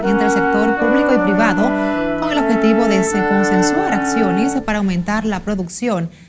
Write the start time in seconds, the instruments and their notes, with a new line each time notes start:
0.00 bassoon A#3, clarinet C#4, oboe F#4, flute F#5
0.77 bassoon B3, clarinet D4, flute D5
1.17 bassoon F#3
1.55 bassoon G3, oboe B4, flute E5
1.93 bassoon E3
2.31 bassoon A3, clarinet C#4, oboe A4
3.08 bassoon D3, clarinet D4, flute F#5
3.84 clarinet C#4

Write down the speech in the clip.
entre el sector público y privado con el objetivo de consensuar acciones para aumentar la producción,